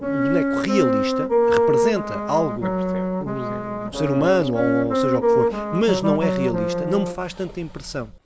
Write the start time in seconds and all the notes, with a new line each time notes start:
0.00 C#4
0.66 C4
1.29 A#3
1.93 G#3
2.61 F#3
3.25 G#3
3.92 C#3
4.52 C#4
4.89 C4
5.20 A#3
5.50 G#3
5.86 F#3
6.01 G3
6.19 F#3
6.51 F3